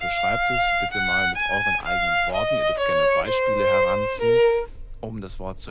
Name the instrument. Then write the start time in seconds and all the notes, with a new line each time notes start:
violin
0.00 F5
0.91 F#5
1.34 G#5
1.85 F5
2.33 D#5
2.77 C#5
3.25 C5
4.18 A#4